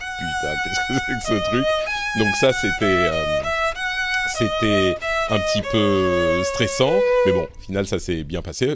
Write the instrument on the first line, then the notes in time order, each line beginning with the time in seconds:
violin
0.00 F#5
1.24 D#5
1.86 G#5
2.49 F#5
2.80 E5
3.11 D#5
3.43 E5
3.75 F#5
4.34 D#5
5.01 E5
5.28 D#5
5.63 C#5
6.84 B4